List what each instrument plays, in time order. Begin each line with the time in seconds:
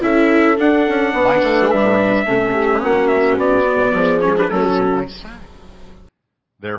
0.00 bassoon C#4, viola E4, horn A4, trumpet E5
0.57 viola D4, bassoon D4, trumpet F#5
0.88 bassoon C#4
1.12 bassoon B3, horn B4
1.43 bassoon A3
1.70 bassoon G3, trumpet E5
2.25 bassoon A3, viola C#4, horn A4
2.52 horn G4
2.83 bassoon A#3, horn F#4, trumpet F#5
3.07 trumpet E5
3.37 bassoon B3, trumpet D5
3.63 viola B3
3.93 bassoon F3, horn G#4
4.20 viola C#4, trumpet C#5
4.37 viola D4, trumpet B4
4.50 bassoon F#3, viola C#4, horn F#4, trumpet A4